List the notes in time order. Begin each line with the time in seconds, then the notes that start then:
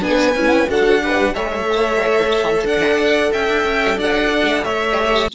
0.00 B3 D4 G#5
0.06 B4
0.34 C#4 E4
0.68 D4 F#4 A4 F#5
1.01 G4 B4
1.33 A3 A4 C#5 E5
2.64 D4 D5 F#5
3.32 C#4 E5 G5
3.48 D4
3.63 C#4
3.97 D4 D5 F#5
4.63 A3 C#5 E5
4.96 G4